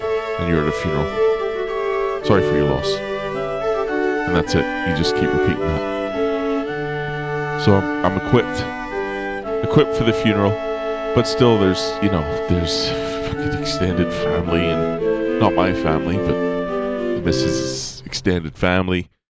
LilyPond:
<<
  \new Staff \with { instrumentName = "clarinet" } { \time 4/4 \tempo 4 = 108 e''1 | d''2 e''4 fis''4 | g''4 fis''4 e''2 | fis''1 |
g''4 e''2.~ | e''1 | fis''8 e''8 d''4 e''4 c''4~ | c''4 d''2 c''4 | }
  \new Staff \with { instrumentName = "viola" } { \time 4/4 cis''4 d''2 cis''4 | a'4 b'4. a'4. | b'4 fis'4 b'4 a'4~ | a'2. b'4~ |
b'4 a'2.~ | a'1~ | a'2 gis'4 e'4~ | e'4 a'4 g'8 f'8 e'4 | }
  \new Staff \with { instrumentName = "viola" } { \time 4/4 a'4 b'4 a'8 g'16 fis'16 g'4 | fis'4 g'4. a'16 g'16 fis'8 a'8 | d'2. cis'4 | d'1~ |
d'4 cis'2.~ | cis'1~ | cis'4 b8 a8 b4 a8 b8 | c'2 b4 g4 | }
  \new Staff \with { instrumentName = "tuba" } { \time 4/4 a4. g8 a2 | d4 g4 cis'4 d'4 | b4 a4 g4 a4 | d2 d'4 b4 |
g4 a2.~ | a1 | d4 f4 e4 a4~ | a8 g8 f4 g4 c4 | }
>>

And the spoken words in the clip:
and you're at a funeral. Sorry for your loss. And that's it. You just keep repeating that. So I'm, I'm equipped. Equipped for the funeral. But still, there's, you know, there's fucking extended family and not my family, but the missus' extended family.